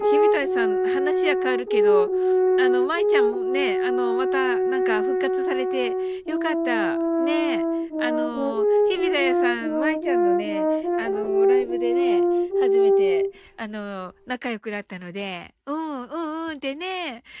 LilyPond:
\new Staff \with { instrumentName = "horn" } { \time 4/4 \tempo 4 = 144 gis'4 fis'2. | gis'4 fis'2 gis'4 | fis'1~ | fis'2. e'4~ |
e'2. dis'4 | cis'8 gis'4 fis'8 f'4 dis'4 | f'4 dis'4 f'8 g'16 gis'16 g'4 | f'2 g'2 | }